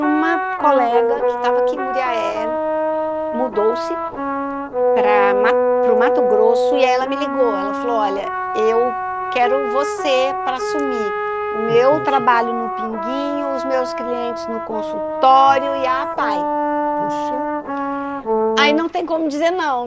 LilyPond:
\new Staff \with { instrumentName = "trombone" } { \time 4/4 \tempo 4 = 102 fis'4 cis'8 ais8 b4 fis'8 e'8 | dis'2 e'4 cis'4 | b1 | cis'2 fis'2 |
gis'4 fis'4 gis'2~ | gis'4 fis'4 e'2~ | e'4 dis'4 e'4. d'8~ | d'2 cis'4 a4 | }